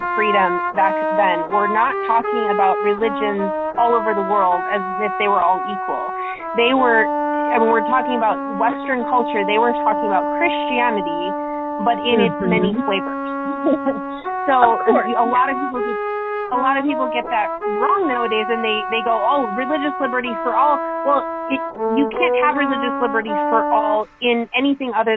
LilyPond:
\new Staff \with { instrumentName = "trombone" } { \time 4/4 \tempo 4 = 80 f'4 dis'4 f'8 g'8 gis'4 | cis'8 dis'8 e'4 fis'2~ | fis'8 e'8 d'2 cis'4 | d'1~ |
d'4 cis'2 fis'4~ | fis'4 gis'4 cis'8 dis'8 e'8 gis'8 | fis'2. e'4~ | e'4 a8 b8 cis'4 d'4 | }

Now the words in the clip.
freedom back then were not talking about religions all over the world as if they were all equal. They were I mean we're talking about western culture, they were talking about Christianity but in its Mhm. many flavors. so a lot of people get a lot of people get that wrong nowadays and they they go oh religious liberty for all. Well it, you can't have religious liberty for all in anything other